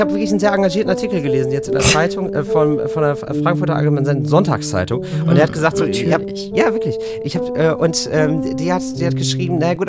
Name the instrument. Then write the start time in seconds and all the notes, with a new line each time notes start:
tuba
0.00 D4
0.42 C#4
0.84 B3
1.24 A3
1.66 G3
2.46 A3
3.27 D3
4.90 F#3
5.71 G3
6.51 A3
7.33 B3
8.16 C4
8.94 C3